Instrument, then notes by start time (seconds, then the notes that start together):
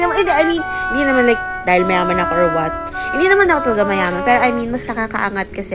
oboe
0.00 A4
0.24 G4
0.56 F#4
1.76 E4
2.92 F#4
3.48 E4
3.79 D4
4.08 C#4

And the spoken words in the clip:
naman, hindi, I mean, hindi naman like, dahil mayaman ako or what. Hindi naman ako talaga mayaman. Pero I mean, mas nakakaangat kasi